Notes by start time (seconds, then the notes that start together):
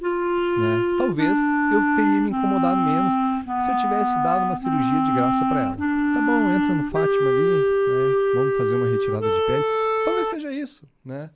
0.00 F4
1.15 D4
2.29 C4
3.44 B3
4.60 C4
5.77 D4
6.91 G4
9.19 A4